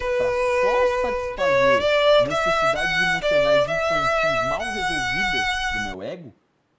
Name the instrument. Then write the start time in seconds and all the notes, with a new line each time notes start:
violin
0.00 B4
1.37 C#5
1.80 D5
2.30 E5
2.75 F#5
3.22 D5
3.67 E5
4.59 F#5